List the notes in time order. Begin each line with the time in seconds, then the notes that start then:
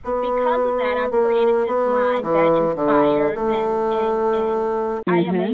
0.04 B3
1.11 A#3
1.66 B3
2.22 E3
2.75 D3
3.35 A3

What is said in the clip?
because of that, I've created this line that inspires and and and I am Mhm.